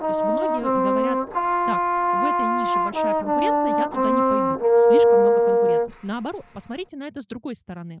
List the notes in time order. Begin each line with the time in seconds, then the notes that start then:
0.00 D#4
0.62 C4
1.34 F4
2.93 D#4
3.25 D4
3.94 C4
4.59 A#3